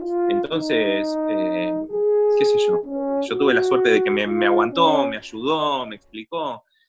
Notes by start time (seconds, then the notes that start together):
0.00 F4
0.48 D#4
1.89 G#4
2.83 C#4
3.28 F#4
4.25 F4
4.70 C#4